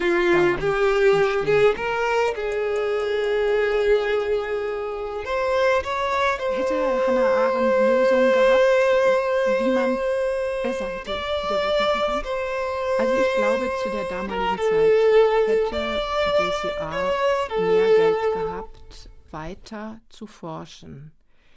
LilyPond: \new Staff \with { instrumentName = "violin" } { \time 4/4 \tempo 4 = 103 f'4 g'4. gis'8 ais'4 | gis'1~ | gis'4 c''4 cis''4 c''4~ | c''1~ |
c''2. d''4~ | d''4 c''2.~ | c''8 ais'8 a'2 d''4~ | d''4 cis''4 a'2 | }